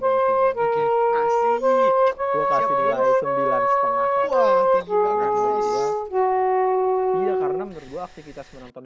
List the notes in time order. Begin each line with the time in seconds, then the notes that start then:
0.00 C5
0.54 A#4
1.60 C5
2.16 C#5
2.95 C5
3.22 C#5
4.29 C5
4.86 G#4
6.08 F#4